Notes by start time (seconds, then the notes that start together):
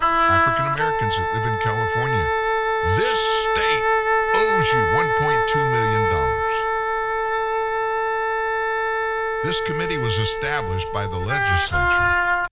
0.00 E4
0.78 A4
11.28 G4
11.71 F4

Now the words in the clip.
African Americans that live in California this state owes you $1.2 million. This committee was established by the legislature,